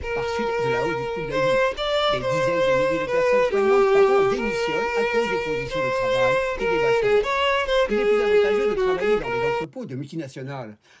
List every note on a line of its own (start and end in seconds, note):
0.02 1.30 A#4
1.30 1.74 C5
1.77 2.21 D5
2.21 3.07 C5
3.07 3.50 B4
3.50 4.37 G4
4.37 5.68 A#4
5.70 6.57 C5
6.59 7.02 A#4
7.02 7.23 G#4
7.23 7.66 C#5
7.66 7.88 C5
7.88 8.76 G#4
8.76 8.98 F#4
8.99 9.21 G#4
9.23 9.64 A#4